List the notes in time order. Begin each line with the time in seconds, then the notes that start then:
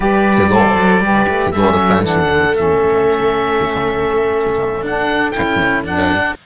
0.00 G3 G4 B4 D5
0.52 A4 C5
0.75 F#3
1.00 G3 G4 B4
1.28 A3
1.51 G3 C#4 A4 E5
1.76 F#3
2.02 E3 D4 F#5
2.29 D3
2.53 A3 C#4 E5
4.81 D4 F#5
5.31 C#4 E4 G5
5.84 D4 F#5